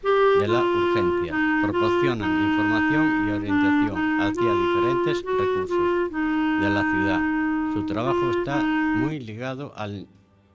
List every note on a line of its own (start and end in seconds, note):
0.03 0.45 G4
0.45 1.29 F4
1.29 1.71 D#4
1.71 2.14 F4
2.20 3.46 D#4
3.46 3.89 D4
3.91 4.34 D#4
4.34 5.21 F4
5.23 5.66 F#4
5.66 6.10 F4
6.10 8.02 D#4
8.02 8.46 F4
8.48 9.11 D#4